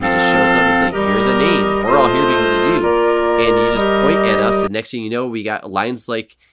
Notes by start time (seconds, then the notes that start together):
0.00 F3 C4 A4 F5
0.90 G3 G4 A#4 D#5
1.86 A3 F4 C5
2.82 A#3 A#4 D5
3.73 G3 G4 D#5